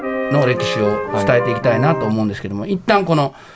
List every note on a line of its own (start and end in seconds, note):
0.00 0.52 C4
0.00 0.54 G4
0.00 1.09 C5
0.00 0.56 D#5
0.52 0.79 F3
0.52 1.05 G#4
0.52 0.83 D5
0.80 0.93 G3
0.80 1.09 C5
0.94 1.06 G#3
1.05 1.60 G3
1.05 1.32 D4
1.05 1.61 B4
1.05 1.62 D5
1.38 1.62 F4
1.60 2.14 C3
1.60 2.15 D#4
1.60 2.15 G4
1.60 2.16 C5